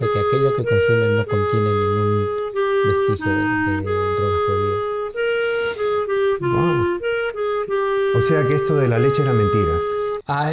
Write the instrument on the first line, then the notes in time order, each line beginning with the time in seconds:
clarinet
0.00 G#4
0.63 A#4
1.26 G#4
2.53 G4
3.18 D#4
3.83 G#4
5.14 A#4
5.76 G#4
6.06 G4
6.39 F4
7.00 A#4
7.33 G#4
7.67 G4
8.92 G#4